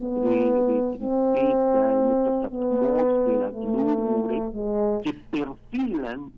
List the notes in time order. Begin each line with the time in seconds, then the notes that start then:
0.00 B3
0.99 C4
2.51 B3
3.52 A3
4.53 G#3